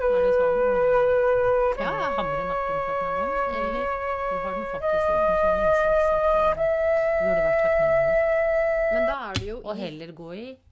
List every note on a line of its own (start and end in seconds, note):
0.00 1.74 B4
1.76 4.80 C#5
4.80 6.54 D#5
6.56 9.14 E5